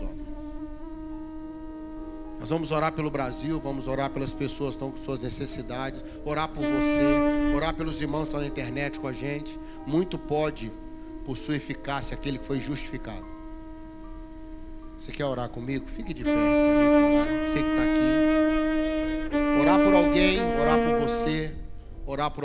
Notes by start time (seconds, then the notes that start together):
0.00 D#4
6.60 D4
7.61 D#4
16.25 D4
17.25 D#4
19.32 D4
20.35 A#3